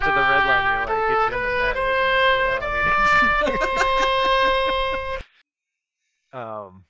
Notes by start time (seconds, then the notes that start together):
0.00 G4
0.88 A4
1.30 B4
1.74 C5
2.60 D5
3.45 C5